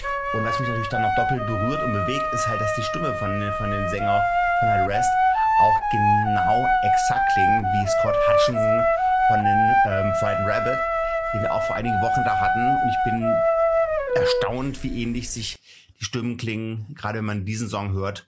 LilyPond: \new Staff \with { instrumentName = "flute" } { \time 4/4 \tempo 4 = 132 cis''2 fis''4 dis''4~ | dis''1~ | dis''8. f''2 fis''4 a''16~ | a''8. gis''4 fis''2 g''16~ |
g''8. fis''8 e''8 d''4 e''4 fis''16~ | fis''8. g''4 e''2~ e''16~ | e''2 fis''2~ | fis''4 e''4. dis''16 cis''16 b'4 | }